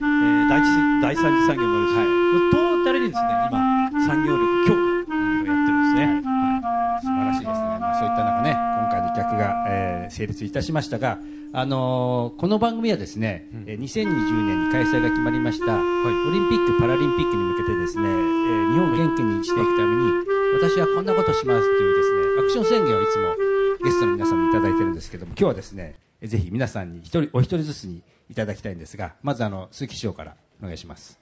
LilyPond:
\new Staff \with { instrumentName = "clarinet" } { \time 4/4 \tempo 4 = 77 d'4. e'8 f'2 | ais8 c'8 d'16 dis'16 f'4 dis'8 d'4 | c'8 ais8 c'8 a8 ais2~ | ais4 d'2.~ |
d'2 dis'2 | f'2. e'4~ | e'4 f'4 g'4 a'8 g'8~ | g'4 a'4 g'8 f'8 e'4 | }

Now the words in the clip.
えー第一第三次産業もあるし、はい。もうトータルにですね今産業力強化っていうのをやってるんですね。はい。はい。素晴らしいですね、まあ、そういった中ね今回の企画が、えー成立いたしましたが、あのーこの番組はですね、えー2020年に開催が決まりました、はい。オリンピック・パラリンピックに向けてですね、えー日本を元気にしていくために、私はこんなことしますというですねアクション宣言をいつもゲストの皆さんにいただいてるんですけども今日はですねえーぜひ皆さんに一人お一人ずつにいただきたいんですがまずあの鈴木師匠からお願いします。